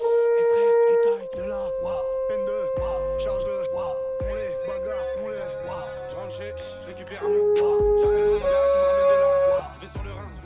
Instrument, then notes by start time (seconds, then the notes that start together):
horn
0.00 A#4
1.19 C5
7.21 G#4
8.41 C#5